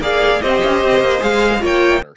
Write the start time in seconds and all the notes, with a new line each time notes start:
0.00 A#3 G#4 D5 F5
0.41 C4 G4 C5 D#5
0.63 C#4
0.84 C4
1.00 A#3
1.20 G#3 G#4 F5
1.60 A#3 F4 C#5 G5